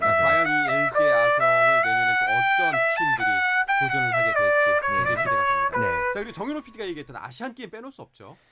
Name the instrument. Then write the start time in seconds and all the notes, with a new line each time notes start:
trumpet
0.00 E5
0.45 F#5
0.67 E5
0.94 D5
1.39 E5
1.83 F#5
2.27 G5
2.73 E5
2.95 A5
3.19 F#5
3.67 G5
3.90 F#5
4.13 E5
4.35 D5
4.81 C#5
5.04 D5
5.16 E5
5.26 C#5
5.72 B4